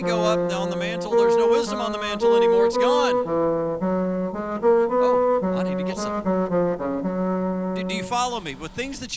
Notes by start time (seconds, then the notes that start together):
0.00 F3
1.09 A#3
1.65 G#3
2.19 A#3
2.71 B3
3.24 E3
3.80 F#3
4.32 G#3
4.61 A#3
4.87 B3
5.41 F#3
5.95 G#3
6.24 F#3
6.49 F3
6.78 C#3
7.02 F#3